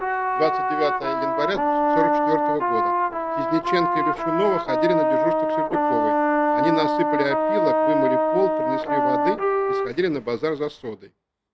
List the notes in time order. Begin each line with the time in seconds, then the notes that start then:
0.00 F#4
1.02 E4
1.56 D4
2.59 F4
3.12 E4
3.64 F4
4.17 E4
4.66 D#4
5.72 D4
7.29 D#4
8.85 D4
9.38 G4